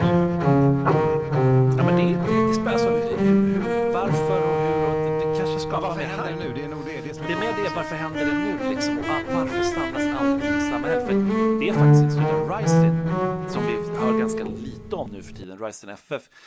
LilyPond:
\new Staff \with { instrumentName = "double bass" } { \time 4/4 \tempo 4 = 133 f4 cis4 dis4 c4 | f4 a4 ais4 g4 | ais4 dis2.~ | dis1 |
dis'2 d'4 c'8 d'8 | e'8 c'8 f'8 e'8 d'8 cis'8 d'4 | b8 g8 a4 d4 dis4 | e4 fis4 gis4 a4 | }